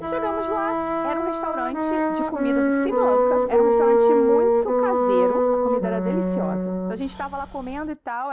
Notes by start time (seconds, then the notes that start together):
0.00 E4
1.73 D#4
2.33 C#4
2.89 B3
3.50 A#3
4.65 B3
5.80 F#3